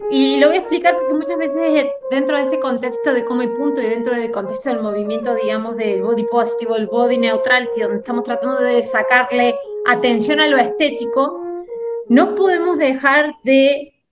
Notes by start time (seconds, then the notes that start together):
0.00 G#4
0.62 A#4
0.83 C5
1.19 C#5
2.01 C5
2.82 A#4
4.42 C5
4.64 D5
4.84 D#5
5.05 D5
5.22 C5
5.64 A#4
6.85 C5
7.62 A#4
8.07 G#4
8.25 C#5
8.85 C5
9.24 C#5
9.64 G#4
10.87 A#4
11.26 F4
11.68 A#4
12.06 G#4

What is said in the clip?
Y lo voy a explicar porque muchas veces dentro de este contexto de cómo y punto y dentro del contexto del movimiento, digamos, del body positive, el body neutrality, donde estamos tratando de sacarle atención a lo estético, no podemos dejar de